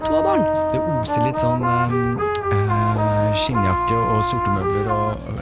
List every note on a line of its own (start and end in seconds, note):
0.00 1.07 D#4
1.07 1.32 D4
1.32 1.59 D#4
1.62 1.89 F4
1.89 2.16 G4
2.18 2.42 G#4
2.42 2.68 G4
2.68 2.95 F4
2.97 3.51 D#4
3.53 4.60 F4
4.60 4.87 G4
4.87 5.14 F4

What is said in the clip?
to ha barn. Det oser litt sånn eh, skinnjakke og sorte møbler og